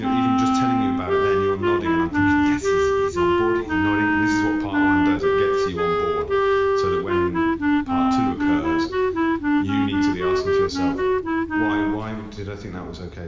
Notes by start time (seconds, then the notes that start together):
0.00 C4
1.06 G4
1.59 F4
1.81 E4
2.10 D4
2.60 G4
3.12 F4
3.65 D#4
4.69 D4
5.19 G4
5.74 G#4
6.27 G4
7.06 F4
7.31 E4
7.57 D4
7.84 C4
8.35 D4
8.61 E4
8.89 F#4
9.12 E4
9.39 D4
9.64 C#4
9.88 D4
10.17 F#4
10.43 G4
10.70 C#4
10.94 F#4
11.22 E4
11.46 D#4